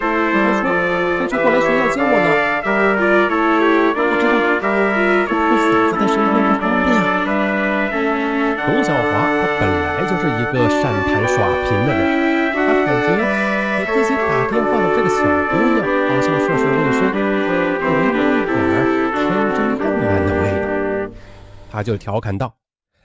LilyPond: <<
  \new Staff \with { instrumentName = "trumpet" } { \time 4/4 \tempo 4 = 91 c''4 d''4 e''4 f''4 | e''8 d''8 cis''4 d''4 e''4 | cis''4 a'4 d''4 e''4~ | e''4 fis''2. |
a''4 g''2 fis''4 | e''2 d''2~ | d''4 c''4 b'4 c''8 b'8 | a'2 g'2 | }
  \new Staff \with { instrumentName = "trumpet" } { \time 4/4 a'2 b'8 cis''8 d''4 | ais'4 a'8 g'8 f'4 ais'4 | a'4 e'4 a'4 b'4 | a'1 |
d''2 e''4. d''8~ | d''4 cis''4 a'2 | g'4. fis'8 g'2~ | g'4 fis'4 d'2 | }
  \new Staff \with { instrumentName = "viola" } { \time 4/4 e'4 f'4 g'4 a'4 | g'8 f'8 e'4 d'4 g'8 f'8 | e'4 cis'4 d'2 | cis'4 d'2. |
fis'2 e'4 fis'8 a'8 | b'4 a'8 g'8 fis'4. e'8 | d'4 c'4 d'4 c'8 d'8 | e'4 d'8 c'8 ais2 | }
  \new Staff \with { instrumentName = "bassoon" } { \time 4/4 a8 g8 f4 e4 d4 | g4 a4 ais4 g4 | a4. g8 fis4 g4 | a4 d2. |
d'8 cis'16 d'16 b4 cis'4 d'4 | g4 a4 d4 d'8 c'8 | b4 a4 g8 f8 e8 d8 | c4 d4 g,2 | }
>>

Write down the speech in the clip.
你还说开车过来学校接我呢。我知道了。”是不是嫂子在身边不方便啊？董小华他本来就是一个善谈耍贫的人，他感觉给自己打电话的这个小姑娘好像涉世未深，有那么一点天真烂漫的味道，他就调侃道